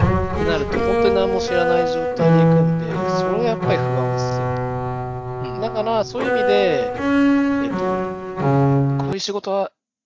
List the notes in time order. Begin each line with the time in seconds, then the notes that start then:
0.00 F#3
0.36 G#3
0.75 A#3
1.46 B3
2.19 E3
2.94 F#3
3.64 B2
6.23 B3
6.98 C#4
7.70 F#3
8.40 C#3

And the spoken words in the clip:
てなると、本当に何も知らない状態で行くんで、それはやっぱり不安っすよ。うん。だから、そういう意味で、えっと、こういう仕事は、